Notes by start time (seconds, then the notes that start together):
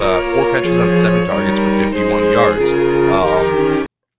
0.00 A#3 F4 A#4 C#5
0.62 F3 G#4
1.30 G3 D#4 A#4
1.91 G#3 G#4 C5
2.58 C#3 F4 A#4
3.21 D#3 D#4 G4
3.56 C#4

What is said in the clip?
uh, four catches on seven targets for 51 yards. Um,